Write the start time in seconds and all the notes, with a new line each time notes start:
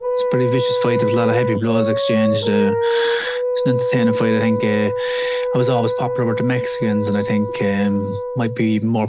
0.00 B4
1.64 C#5
2.42 A#4
3.22 B4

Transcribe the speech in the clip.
it's a pretty vicious fight. There was a lot of heavy blows exchanged. Uh, it's an entertaining fight. I think uh, I was always popular with the Mexicans, and I think um, might be more